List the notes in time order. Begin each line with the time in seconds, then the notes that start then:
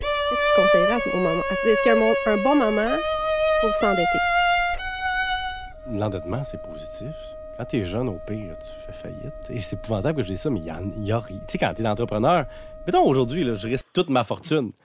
0.02 D5
0.95 C#5
2.87 D#5
3.81 F5
4.78 F#5
5.72 D#5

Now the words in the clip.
qu'est-ce que tu conseillerais à ce moment? Est-ce qu'il y a un, bon moment pour s'endetter? L'endettement, c'est positif. Quand tu es jeune, au pire, tu fais faillite. Et c'est épouvantable que je dise ça, mais il y, il y a rien. Tu sais, quand tu es entrepreneur, mettons aujourd'hui, je risque toute ma fortune.